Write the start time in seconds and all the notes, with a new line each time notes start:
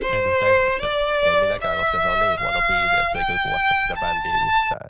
0.01 C5
0.79 D5
1.61 E5
2.37 F5
3.14 G5
3.95 A5